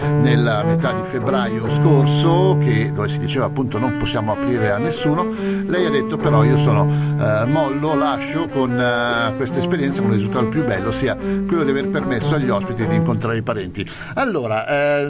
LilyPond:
\new Staff \with { instrumentName = "double bass" } { \time 4/4 \tempo 4 = 145 d4. e8 fis4 g8 a8 | d1~ | d4 d'4. cis'8 b8 ais8 | b8 a8 g4 a4 d4~ |
d2 d'4 cis'4 | d'8 c'8 b4 c'4 f4 | g4 a8 b8 c'4 g4 | a8 g8 fis8 d8 g8 fis8 e4 | }